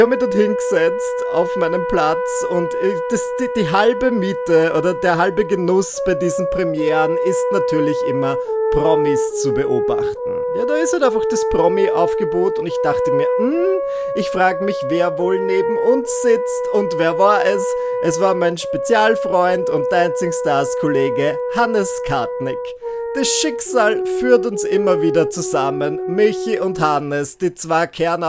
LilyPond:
\new Staff \with { instrumentName = "horn" } { \time 4/4 \tempo 4 = 71 b'1~ | b'2. cis''4 | b'2 a'4 gis'4 | b'4 a'2 b'4 |
cis''2 ais'4 b'4~ | b'2 cis''4 b'4~ | b'2. ais'4 | fis'4 gis'4 fis'2 | }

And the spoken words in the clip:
habe mich dort hingesetzt auf meinem Platz und das, die, die halbe Miete oder der halbe Genuss bei diesen Premieren ist natürlich immer Promis zu beobachten. Ja, da ist halt einfach das Promi-Aufgebot und ich dachte mir, hm, ich frage mich, wer wohl neben uns sitzt und wer war es? Es war mein Spezialfreund und Dancing Stars Kollege Hannes Kartnick. Das Schicksal führt uns immer wieder zusammen, Michi und Hannes, die zwei Kerne